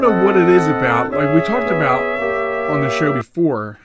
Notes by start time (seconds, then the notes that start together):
0.00 C4 A4 D#5 F#5
1.09 C#4 G#4 C#5 E5
1.65 B3
2.19 A#3 G4